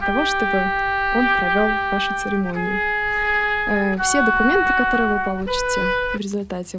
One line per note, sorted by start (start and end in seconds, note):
0.00 2.53 G4
2.54 3.97 G#4
3.97 5.42 F#4
5.46 6.18 B4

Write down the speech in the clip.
того, чтобы он провел вашу церемонию. Э, все документы, которые вы получите в результате